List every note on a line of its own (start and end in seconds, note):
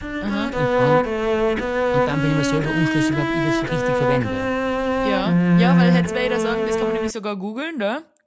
0.01 0.27 D4
0.28 0.53 C#4
0.53 1.04 B3
1.04 1.57 A3
1.59 2.09 B3
2.09 2.62 C#4
2.64 3.12 D#4
3.12 3.65 E4
3.67 4.20 B3
4.24 5.25 C4
5.25 6.04 F3
6.06 7.11 A3